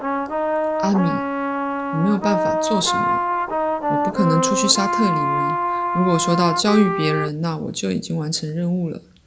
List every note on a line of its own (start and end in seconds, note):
0.00 0.29 C#4
0.29 0.92 D#4
0.96 2.21 C#4
2.21 2.84 D#4
2.85 3.48 F4
3.49 3.81 D#4
3.81 4.13 D4
4.13 4.74 C4
4.74 6.63 F4
6.65 7.28 G4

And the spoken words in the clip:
阿米，我没有办法做什么。我不可能出去杀特里人。如果说到教育别人，那我就已经完成任务了，